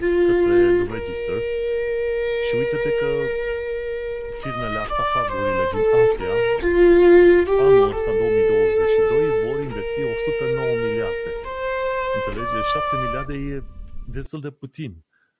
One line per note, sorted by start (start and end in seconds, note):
0.00 0.88 F4
0.89 4.42 A#4
4.42 4.86 D#5
4.89 5.29 D5
5.29 5.73 C5
5.73 6.17 A4
6.19 6.61 A#4
6.61 7.46 F4
7.46 7.90 G4
7.92 9.68 A4
9.70 11.44 A#4
11.44 12.32 C5
12.36 13.25 D5